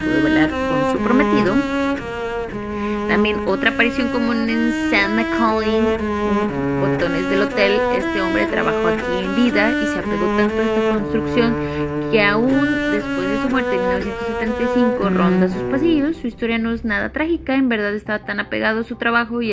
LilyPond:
\new Staff \with { instrumentName = "cello" } { \time 4/4 \tempo 4 = 120 dis'4 c'4 gis4 cis'4 | ais4 gis2 cis'4~ | cis'4 dis'4 e'4 a4 | gis4 cis4 cis'4 b4 |
e'4 a4 b8 cis'8 d'4 | gis4 a4 d2~ | d4 d'4 cis'4 b4 | ais4 b4 fis4 b,4 | }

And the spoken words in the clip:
pudo bailar con su prometido. También otra aparición común en San McCollin un botones del hotel, este hombre trabajó aquí en vida y se apegó tanto a esta construcción que aún después de su muerte en 1975 ronda sus pasillos. Su historia no es nada trágica, en verdad estaba tan apegado a su trabajo y